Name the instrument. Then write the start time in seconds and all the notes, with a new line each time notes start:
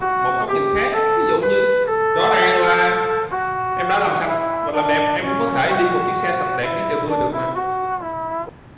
trombone
0.01 F#4
0.48 G4
0.93 A4
1.42 B4
1.87 A4
3.30 F#4
4.25 E4
4.72 D4
5.20 C#4
5.68 F#4
6.62 E4
7.08 D4
7.32 E4
7.54 F#4
8.01 E4